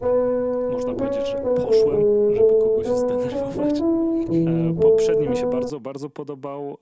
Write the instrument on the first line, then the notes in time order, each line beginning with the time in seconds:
tuba
0.01 B3
0.98 C#4
1.43 B3
1.66 A3
1.91 G#3
2.35 A3
2.84 B3
3.31 C#4
3.57 D4
3.79 E4
4.28 E3
4.77 A3
5.26 B3